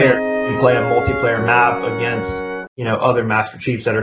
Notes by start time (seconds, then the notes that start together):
0.00 C4 D#4 G#4 D#5
0.67 C#4 F5
1.31 A#4 F#5
1.37 F#3